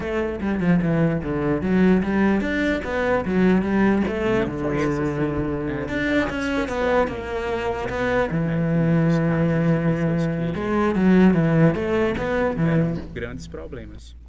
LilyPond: \new Staff \with { instrumentName = "cello" } { \time 4/4 \tempo 4 = 148 a4 g8 f8 e4 d4 | fis4 g4 d'4 b4 | fis4 g4 a4 d4~ | d2~ d8 d'4 cis'8~ |
cis'8 b4 ais2 b8~ | b8 e2.~ e8~ | e2 gis4 fis4 | e4 a4 b4 e4 | }